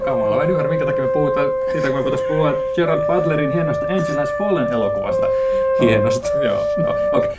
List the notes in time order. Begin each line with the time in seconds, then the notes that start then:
0.00 C5
2.83 D5
5.07 C5
6.22 D5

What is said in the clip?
kamala. Mä en ymmärrä, minkä takia me puhutaan siitä, kun me voitaisiin puhua Gerard Butlerin hienosta Angel Has Fallen elokuvasta. Hienosta. Oh, joo, no, okei. Okay.